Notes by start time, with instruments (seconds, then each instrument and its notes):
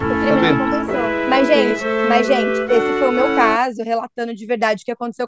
0.00 double bass A3, clarinet C#4 E4, trumpet A4
0.89 double bass G#3, clarinet E4 B4, trumpet E5
1.79 double bass A3, clarinet A4 C5
2.23 clarinet G4 B4
2.66 double bass D4, clarinet F#4 A4, trumpet F#5
3.13 double bass C#4, clarinet E4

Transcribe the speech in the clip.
O crime Tá não vendo? compensou. Mas, gente, mas, gente, esse foi o meu caso, relatando de verdade o que aconteceu